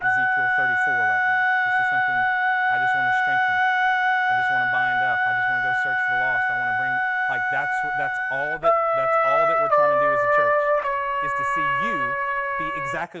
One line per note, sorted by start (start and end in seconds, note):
0.00 8.61 F#5
8.63 9.70 E5
9.70 10.81 D5
10.83 13.03 C#5